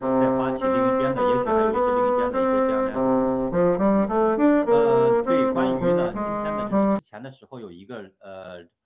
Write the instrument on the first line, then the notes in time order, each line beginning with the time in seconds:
bassoon
0.00 C3
0.60 C4
1.15 B3
1.45 A3
1.72 B3
2.32 C4
2.93 C3
3.51 F3
3.78 G3
4.08 A3
4.37 D4
4.65 A#3
5.25 C4
5.53 C3
5.80 F3
6.14 G#3
6.70 G3